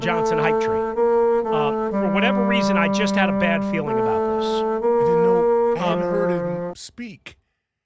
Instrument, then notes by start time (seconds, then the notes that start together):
bassoon
0.00 A3
0.95 A#3
1.43 A3
1.90 G3
3.85 A3
4.80 A#3
5.78 F3